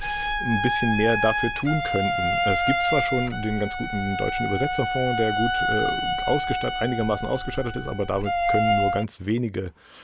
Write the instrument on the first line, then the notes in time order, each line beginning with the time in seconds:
violin
0.00 G#5
1.65 F5
3.30 F#5
8.24 F5